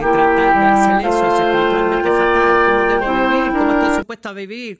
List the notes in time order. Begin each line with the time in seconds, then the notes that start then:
0.00 A#3 E4 G4 G5
0.53 G3
1.01 A3 F4 C5 F5
1.52 G5
2.02 A#3 D5
3.00 C4 E4 C5
3.52 D4 A#4